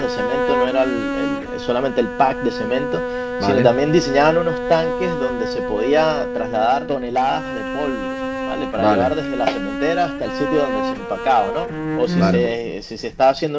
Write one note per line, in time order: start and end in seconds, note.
0.00 0.69 B3
0.69 1.42 C#4
1.44 7.27 B3
7.27 8.74 C4
8.74 10.21 C#4
10.24 10.96 C4
10.96 11.69 A#3
11.69 12.05 D#3
12.06 12.42 F3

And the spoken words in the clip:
de cemento no era el, solamente el pack de cemento, sino también diseñaban unos tanques donde se podía trasladar toneladas de polvo. ¿Vale? Para llevar desde la cementera hasta el sitio donde se empacaba, ¿no? O si, se, si se estaba haciendo